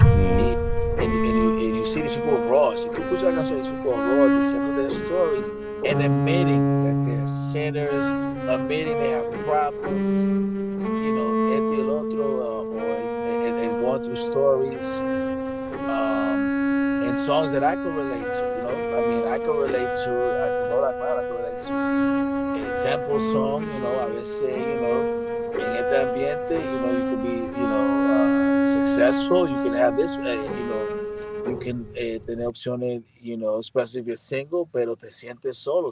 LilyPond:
\new Staff \with { instrumentName = "double bass" } { \time 4/4 \tempo 4 = 61 ais4 a4 ais4 c'4 | cis'4 gis4 cis2 | cis'8 c'8 ais8 gis8 g4 a4~ | a4 ais2 c'4 |
cis'2~ cis'8 b8 ais4 | b2 cis'4 b8 a8 | gis4 ais4 b4 c'4 | cis'2. gis4 | }